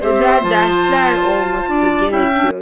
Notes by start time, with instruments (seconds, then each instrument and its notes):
0.00 bassoon C4, clarinet G4, oboe C5, flute E5
0.41 bassoon F3, clarinet F4, flute A5
1.27 bassoon F4
1.68 bassoon D4, oboe D5
2.09 bassoon C#4, clarinet E4, oboe E5, flute G5
2.35 clarinet D4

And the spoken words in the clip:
özel dersler olması gerekiyor